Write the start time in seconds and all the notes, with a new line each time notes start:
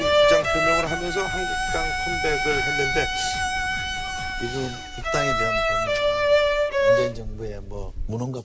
0.00 D5
0.44 E5
0.86 F#5
5.04 E5
5.87 D5
6.71 C#5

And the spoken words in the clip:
입장 표명을 하면서 한국당 컴백을 했는데 지금 국당의 면 보면 문재인 정부의 뭐 무능과